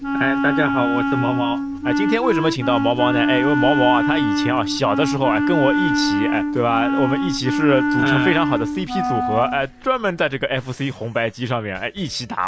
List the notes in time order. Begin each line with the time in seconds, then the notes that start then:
0.00 C#4
1.80 D4
2.18 E4
2.57 C#4
2.95 D4
4.82 C#4
5.19 D4
6.65 C#4
7.41 D4
8.85 B3